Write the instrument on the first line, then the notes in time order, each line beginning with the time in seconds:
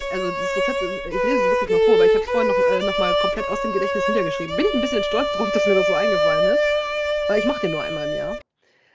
violin
0.00 C#5
1.11 B4
1.68 A4
2.26 B4
2.79 D5
3.37 C#5
4.48 D5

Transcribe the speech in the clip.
Also das Rezept, ich lese es wirklich mal vor, weil ich habe es vorhin noch, äh, noch mal komplett aus dem Gedächtnis niedergeschrieben. Bin ich ein bisschen stolz drauf, dass mir das so eingefallen ist, weil ich mache den nur einmal im Jahr.